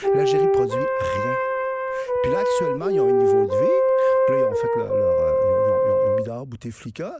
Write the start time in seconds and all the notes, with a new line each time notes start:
0.02 G4
0.69 C5
2.07 B4
2.81 G4
3.49 C5
4.51 A#4
4.88 C5